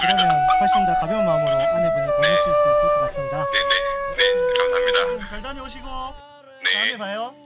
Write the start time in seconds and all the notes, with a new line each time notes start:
0.00 F#5
1.05 E5
2.06 D5
3.13 C#5
4.17 B4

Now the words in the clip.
그러면 훨씬 더 가벼운 마음으로 아내분이 보내실 수 있을 것 같습니다. 네, 네, 네, 감사합니다. 잘 다녀오시고 다음에 네, 봐요.